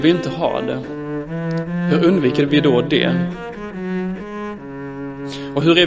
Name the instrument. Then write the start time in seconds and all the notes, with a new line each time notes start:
cello
0.00 C4
0.42 A3
0.86 D3
1.27 E3
1.66 F3
2.06 D3
2.48 E3
2.91 F3
3.32 A#3
3.54 G#3
3.73 F#3
4.19 G#3
4.57 C#3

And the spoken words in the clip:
vi inte ha det. Hur undviker vi då det? Och hur är